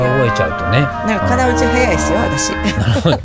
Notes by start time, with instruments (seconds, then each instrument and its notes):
0.00 bassoon G#3, clarinet G#3, oboe G#4, flute C5
0.25 oboe G4
0.46 clarinet A#3, oboe F4, flute D5
0.92 oboe D#4, flute D#5
1.18 bassoon G3
1.41 bassoon D#3, clarinet D#4, oboe A#4, flute G5
1.86 oboe C5, flute G#5
1.93 bassoon G#3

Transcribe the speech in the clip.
回覚えちゃうとね。なんか金打ち早いですよ私なるほど。